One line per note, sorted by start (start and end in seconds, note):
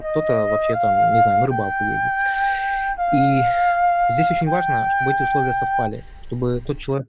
0.00 0.73 D#5
0.73 1.47 F5
1.49 2.97 G5
2.97 4.45 F5
4.45 5.93 G5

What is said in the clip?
кто-то вообще там, не знаю, на рыбалку ездит. И Здесь очень важно, чтобы эти условия совпали, чтобы тот человек,